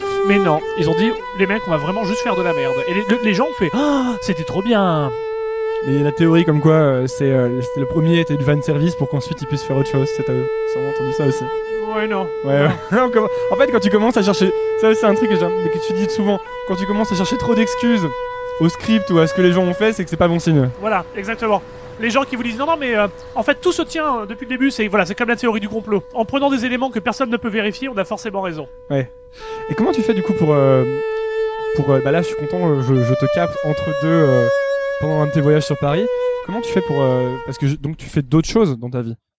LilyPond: \new Staff \with { instrumentName = "violin" } { \time 4/4 \tempo 4 = 51 g'8 a'8 b'2. | a'2 b'2 | a'2. b'4 | a'2 b'2 |
cis''4 b'2.~ | b'1~ | b'4 a'2. | d''8 cis''2 b'8 ais'4 | }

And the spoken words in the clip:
Mais non, ils ont dit les mecs on va vraiment juste faire de la merde. Et les, le- les gens ont fait ah c'était trop bien. Mais il y a la théorie comme quoi euh, c'est euh, le premier était du fan service pour qu'ensuite ils puissent faire autre chose. T'as sûrement entendu ça aussi. Ouais non. Ouais. Ouais. En fait, quand tu commences à chercher, ça c'est un truc que, mais que tu dis souvent. Quand tu commences à chercher trop d'excuses au script ou à ce que les gens ont fait, c'est que c'est pas bon signe. Voilà, exactement. Les gens qui vous disent non non mais euh, en fait tout se tient euh, depuis le début, c'est voilà, c'est comme la théorie du complot. En prenant des éléments que personne ne peut vérifier, on a forcément raison. Et comment tu fais du coup pour, euh, pour, euh, bah là, je suis content, je, je te capte entre deux, pendant un de tes voyages sur Paris. Comment tu fais pour parce que je- donc tu fais d'autres choses dans ta vie?